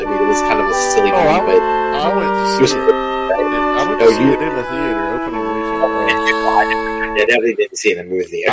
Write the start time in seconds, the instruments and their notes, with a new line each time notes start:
0.00 bassoon D4, clarinet F#4, oboe D5, flute A5
0.67 bassoon B3, clarinet G4, flute G5
1.33 bassoon A3, clarinet F#4, oboe C5, flute A5
2.00 bassoon G3, clarinet G4, oboe A#4, flute A#5
2.66 bassoon C4, oboe D#5, flute A5
3.33 bassoon D4, clarinet F#4, oboe D5
3.98 bassoon D#4, oboe C5
4.33 oboe B4
4.62 bassoon E4, clarinet E4, flute G#5
5.30 bassoon A3, oboe C#5, flute A5